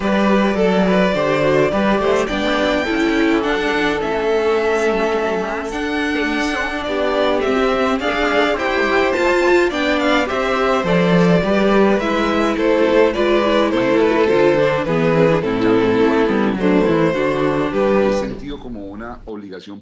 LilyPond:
<<
  \new Staff \with { instrumentName = "violin" } { \time 4/4 \tempo 4 = 105 d''1 | g''2 fis''4 e''4~ | e''2 fis''2 | d''4 e''4 f''4 g''4 |
a''4 g''8 f''8 e''4 d''4~ | d''4 e''4 c''4 d''4 | c''8 b'8 c''4 b'4 a'4~ | a'4 c''2 b'4 | }
  \new Staff \with { instrumentName = "violin" } { \time 4/4 b'4 a'8 b'8 c''4 b'8 c''8 | d''4 a'2.~ | a'1 | g'2 d''4 c''4~ |
c''4 d''4 c''2 | b'2 a'4 b'4 | a'2 gis'4 e'4~ | e'4 d'8 e'8 fis'4 g'4 | }
  \new Staff \with { instrumentName = "viola" } { \time 4/4 g'4 a'4 g'8 fis'8 g'4 | d'4 e'4 d'4 cis'4~ | cis'2 d'2~ | d'4 c'4 gis'4 g'4 |
f'4 d'4 g'4 a'4 | g'4 e'2 f'8 e'8~ | e'4 f'8 d'8 b8 c'16 d'16 c'4~ | c'8 b8 a4 d'2 | }
  \new Staff \with { instrumentName = "cello" } { \time 4/4 g4 fis4 d4 g8 a8 | b4 cis'4 d'4 a4~ | a2 d'2 | b4 c'4 d'4 e'4 |
f'4 b4 c'4 f4 | g4 gis4 a4 gis4 | a4 d4 e4 a,4 | a8 g8 fis8 e8 d4 g4 | }
>>